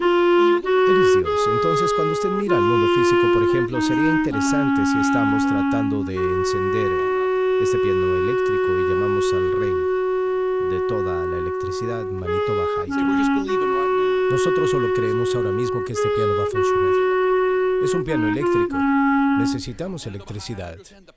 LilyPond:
\new Staff \with { instrumentName = "clarinet" } { \time 4/4 \tempo 4 = 98 f'4 fis'4 gis'2 | f'2 dis'4 cis'4~ | cis'2 fis'2~ | fis'1~ |
fis'1 | gis'4 cis'4 fis'2~ | fis'2 gis'4 fis'4~ | fis'4. dis'8 f'8 cis'4. | }